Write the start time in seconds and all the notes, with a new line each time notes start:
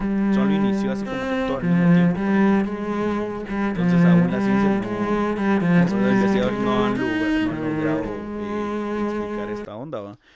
0.00 G3
1.05 C4
1.62 F3
2.16 G3
2.64 G#3
3.48 G3
3.76 F3
4.29 G3
4.83 G#3
5.37 G3
5.61 F3
5.88 G3
6.43 G#3
6.96 D#4
7.50 D#3
8.04 G#3